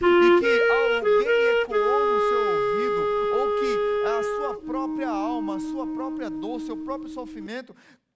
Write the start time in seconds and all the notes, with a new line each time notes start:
0.01 F4
0.41 A#4
1.02 G#4
1.24 A#4
1.70 G#4
4.58 D#4